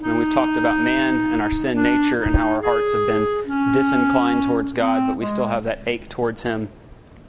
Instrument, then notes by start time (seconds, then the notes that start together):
clarinet
0.00 D#4
1.72 D4
2.16 D#4
2.59 G#4
3.45 C#4
4.78 C4
5.17 G#3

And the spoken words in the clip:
I mean, we've talked about man and our sin nature and how our hearts have been disinclined towards God, but we still have that ache towards Him.